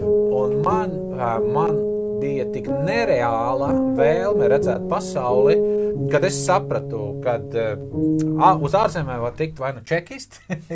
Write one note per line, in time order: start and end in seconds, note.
0.00 0.66 G#3
0.69 1.33 F#3
1.33 2.65 G#3
2.66 3.65 C#4
3.65 3.97 C4
3.97 4.28 A#3
4.28 4.61 G#3
4.61 5.27 F#3
5.29 5.95 G#3
5.95 7.92 C#3
7.93 8.59 D#3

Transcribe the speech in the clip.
Un man, ā, man bija tik nereāla vēlme redzēt pasauli, kad es sapratu, ka uz ārzemēm var tikt vai nu čekisti,